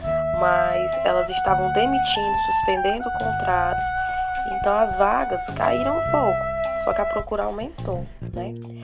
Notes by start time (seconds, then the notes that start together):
0.00 E5
1.28 F#5
2.13 A5
2.75 G5
2.99 F#5
5.56 E5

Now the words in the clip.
Mas elas estavam demitindo, suspendendo contratos então as vagas caíram um pouco, só que a procura aumentou, né?